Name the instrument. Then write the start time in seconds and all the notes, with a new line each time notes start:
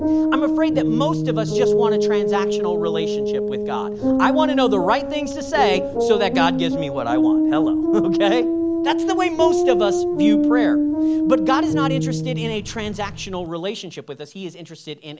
tuba
0.00 D#4
0.71 D#3
1.49 G#3
4.01 C4
4.76 C#4
5.56 G#3
5.73 C#4
5.94 A#3
6.31 C4
6.70 C#4
7.08 D#4
7.82 E4
9.38 F4
10.15 D4
10.92 D#4
11.69 D#3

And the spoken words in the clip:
I'm afraid that most of us just want a transactional relationship with God. I want to know the right things to say so that God gives me what I want. Hello, okay? That's the way most of us view prayer. But God is not interested in a transactional relationship with us, He is interested in